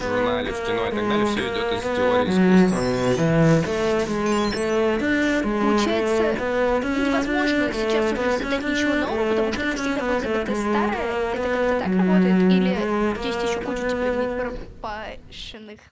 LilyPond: \new Staff \with { instrumentName = "cello" } { \time 4/4 \tempo 4 = 132 b4 ais4 gis4 ais4 | b4 fis4 b,4 e4 | a4 gis4 a4 d'4 | gis4 a4 b4 cis'4 |
d'4 a4 b8 cis'8 d'4 | a4 d'8 cis'8 b8 a8 gis4 | ais4 b4 fis2 | gis4 ais4 b2 | }